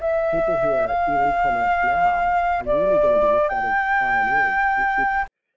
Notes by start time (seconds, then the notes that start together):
0.00 E5
0.86 F5
2.65 D5
3.49 G5